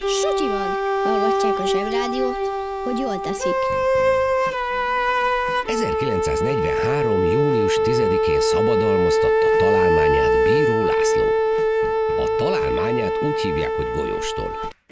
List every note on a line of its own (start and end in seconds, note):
0.01 3.40 G4
3.40 4.51 C5
4.51 5.64 B4
5.66 14.71 A4